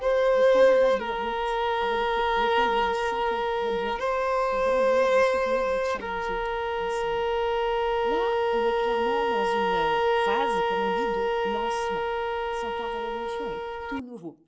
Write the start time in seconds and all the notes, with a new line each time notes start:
0.00 C5
1.00 A#4
3.99 C5
6.00 A#4